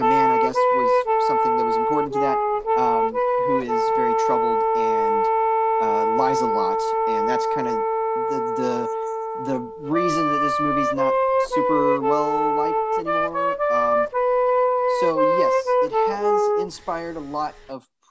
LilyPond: \new Staff \with { instrumentName = "saxophone" } { \time 4/4 \tempo 4 = 115 a'4 b'4 a'2 | gis'4 a'4 b'4 a'4~ | a'1~ | a'1~ |
a'2. d''4~ | d''4 c''4 b'4 a'4~ | a'4 d''8 cis''8 d''4 b'4~ | b'4 c''4 b'8 a'8 gis'4 | }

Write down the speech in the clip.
a man, I guess, was something that was important to that. Um, who is very troubled and uh, lies a lot, and that's kind of the the the reason that this movie's not super well liked anymore. Um, so yes, it has inspired a lot of